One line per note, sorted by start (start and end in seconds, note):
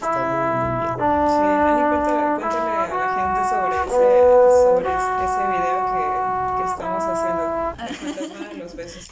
0.02 0.98 E4
0.98 2.41 D4
2.41 2.89 E4
2.90 3.87 F#4
3.89 4.84 B3
4.84 6.77 F#4
6.81 7.75 E4